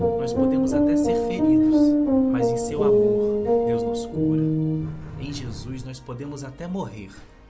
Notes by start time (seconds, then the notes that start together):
0.00 A#3
0.35 C4
0.71 D4
1.04 A#3
1.38 D#4
1.71 D4
2.05 C4
2.39 A#3
2.77 G#3
3.45 A#3
4.13 D#3